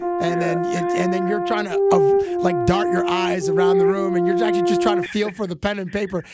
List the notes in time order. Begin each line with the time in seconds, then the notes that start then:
0.00 F4
1.70 G4
2.25 F4
3.39 G4
3.95 F4